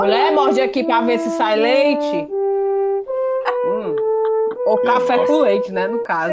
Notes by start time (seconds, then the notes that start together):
0.00 G4
0.77 E4
1.53 D4
2.28 G4
3.06 C5
3.43 B4
3.82 A4
4.55 B4
5.71 A#4